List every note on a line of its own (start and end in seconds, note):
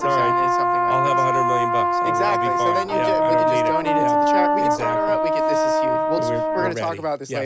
0.00 2.86 F4
2.90 3.83 D#4
3.83 4.78 D4
4.81 6.71 D#4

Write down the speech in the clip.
percent is something like I'll have a hundred million bucks. I'll, I'll be Exactly. So then you We can just need it. donate it, Yeah, to the charity. We can start our exactly. own. We could. This is huge. We'll, we're, we're- going to talk about this Yes.